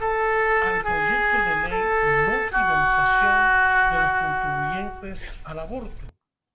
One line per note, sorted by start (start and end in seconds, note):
0.00 0.84 A4
0.84 1.68 G#4
1.71 2.51 A4
2.51 5.05 F#4